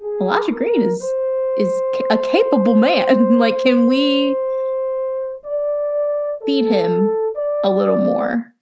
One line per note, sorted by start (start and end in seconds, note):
0.00 0.49 G#4
0.52 1.00 A#4
1.00 5.43 C5
5.43 6.41 D5
6.41 7.35 A4
7.35 8.33 D5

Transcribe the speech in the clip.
Elijah Green is is a capable man. like, can we feed him a little more?